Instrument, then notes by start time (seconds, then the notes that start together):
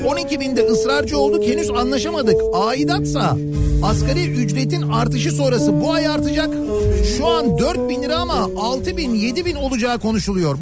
tuba
0.00 C#4
0.54 A3
1.12 G#3
2.23 A3
2.76 D3
5.57 D4
6.66 G#3
7.23 A#3
7.74 B3
8.32 F#3